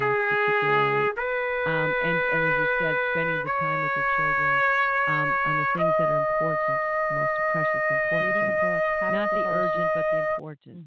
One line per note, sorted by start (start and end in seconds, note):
0.00 1.15 G#4
1.16 3.46 B4
3.46 5.76 C#5
5.78 10.40 D#5